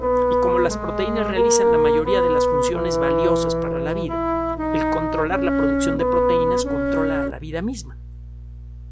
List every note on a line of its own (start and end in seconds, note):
0.00 0.68 B3
0.68 1.34 G#3
1.34 2.02 A#3
2.03 2.71 B3
2.72 4.07 E3
4.07 4.57 E4
4.57 5.25 D#4
5.30 5.98 C#4
5.98 6.63 B3
6.63 7.30 C#4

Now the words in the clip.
Y como las proteínas realizan la mayoría de las funciones valiosas para la vida, el controlar la producción de proteínas controla a la vida misma.